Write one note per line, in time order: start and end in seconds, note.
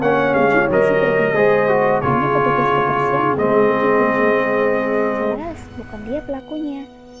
0.00 0.34 A#3
0.00 0.70 C#4
0.00 1.35 C#5
0.00 0.34 F#5
0.34 0.67 G#3
0.34 0.67 F5
0.69 1.35 F#3
0.69 1.35 A#4
0.69 2.00 D#5
1.35 2.02 G#3
1.35 1.68 G#4
1.35 2.02 C5
1.68 2.02 F#4
2.00 3.36 C#3
2.00 3.37 F4
2.00 5.40 G#4
2.00 3.35 C#5
3.36 5.38 G#3
3.36 5.40 C4
3.36 5.40 D#5